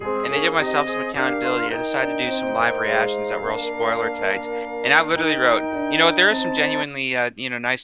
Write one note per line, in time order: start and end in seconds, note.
0.00 0.28 G#3
0.00 0.28 C4
0.00 0.56 G#4
0.00 0.57 G#4
0.28 0.58 A#3
0.28 0.57 C#4
0.57 1.15 C4
0.57 0.85 D#4
0.57 0.85 G4
0.57 1.15 D#5
0.85 1.14 G#4
0.85 1.14 C5
1.14 1.70 D4
1.14 1.42 G4
1.14 2.28 A#4
1.14 1.70 F5
1.42 1.71 F4
1.70 1.99 D#4
1.70 3.44 D#4
1.70 2.84 G5
2.00 2.25 D4
2.25 2.53 C4
2.25 3.41 C5
2.58 2.84 A#3
2.84 3.41 G#3
2.84 5.12 F5
3.41 5.13 A#3
3.41 5.15 D4
3.41 6.27 A#4
5.14 5.71 D#4
5.14 6.83 D#4
5.14 6.28 G5
5.72 6.29 D4
6.29 6.83 C4
6.29 6.83 C5
6.29 6.83 A5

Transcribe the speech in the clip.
and to give myself some accountability, I decided to do some live reactions that were all spoiler tags. And I literally wrote, you know, what, there are some genuinely, uh, you know, nice